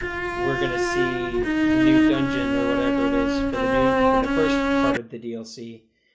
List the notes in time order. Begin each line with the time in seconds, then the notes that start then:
0.01 F4
1.43 D#4
2.12 C#4
3.53 C4
4.24 C#4